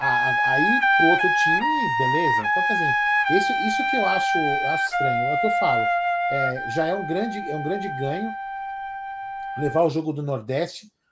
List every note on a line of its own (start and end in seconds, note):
0.00 0.81 G#5
0.81 1.19 G5
1.19 1.60 G#5
1.60 2.42 A#5
2.42 3.25 G#5
3.25 4.89 G5
4.91 6.54 F5
6.54 9.79 G5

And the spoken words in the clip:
aí pro outro time, beleza. Então, quer dizer, isso, isso que eu acho, acho estranho, é o que eu falo. É, já é um grande, é um grande ganho levar o jogo do Nordeste